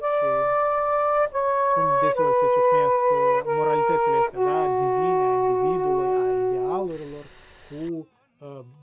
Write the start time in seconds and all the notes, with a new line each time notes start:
0.00 D5
1.31 C#5
2.14 B4
3.44 A#4
4.32 F#4